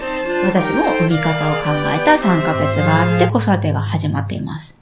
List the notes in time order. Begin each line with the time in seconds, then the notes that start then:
0.00 C4 D#4 C5 A5
0.25 D4 F4
0.53 D#4 G4 A#4 G5
0.83 A4 C5
1.09 A#3 A#4 D5 F5
1.38 G#4
1.64 B3 G4 G5
2.18 C4 C5 E5
2.76 F3 G#4 F5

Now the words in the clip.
私も産み方を考えた3ヶ月があって子育てが始まっています。